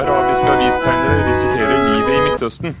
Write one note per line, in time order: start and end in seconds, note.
0.00 0.40 E4
0.00 0.77 F#4
0.00 1.57 B4
0.00 0.79 F#5
0.40 0.79 D#4
0.77 1.17 E4
0.77 1.15 E4
0.77 2.37 G#5
1.15 1.54 D#4
1.23 1.58 F#4
1.57 2.00 C#4
1.57 2.37 G#4
1.57 1.97 E5
1.98 2.37 B3
1.98 2.37 D#5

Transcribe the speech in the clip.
Arabiske avistegnere risikerer livet i Midtøsten.